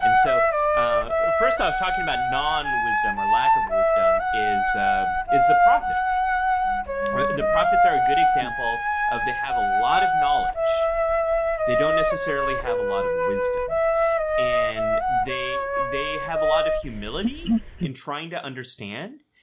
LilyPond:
\new Staff \with { instrumentName = "flute" } { \time 4/4 \tempo 4 = 114 fis''8 e''8 d''4 e''4 fis''4~ | fis''4 gis''4 a''4 e''4 | fis''2 f''4 fis''4~ | fis''4 cis''4 dis''8 f''8 fis''4 |
gis''2 fis''2 | e''2 dis''4 cis''4 | b'2 e''4 dis''4 | e''8 fis''8 cis''2 dis''4 | }